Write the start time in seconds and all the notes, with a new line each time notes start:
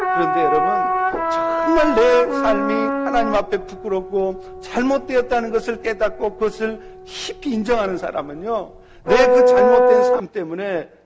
0.00 F#4
1.14 E4
2.27 C#4
3.40 F#4
9.06 B3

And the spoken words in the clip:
그런데 여러분, 정말 내 삶이 하나님 앞에 부끄럽고 잘못되었다는 것을 깨닫고 그것을 깊이 인정하는 사람은요, 내 그 잘못된 삶 때문에